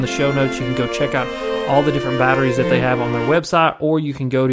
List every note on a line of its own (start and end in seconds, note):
0.00 0.58 A3
0.00 0.87 C4
0.00 1.13 F4
0.00 0.59 F5
0.58 1.15 A#3
0.58 1.14 D5
0.87 1.40 A#3
1.14 1.68 C4
1.14 2.00 C5
1.14 1.71 D#5
1.40 1.69 A3
1.68 1.96 D4
1.68 2.57 F4
1.74 2.25 D5
1.99 2.27 D#4
1.99 2.55 A#4
2.25 2.56 F4
2.25 2.82 C5
2.55 2.84 F3
2.55 2.85 D#4
2.55 2.83 A4
2.84 3.38 A#3
2.84 3.38 D4
2.84 3.38 F4
2.84 3.38 A#4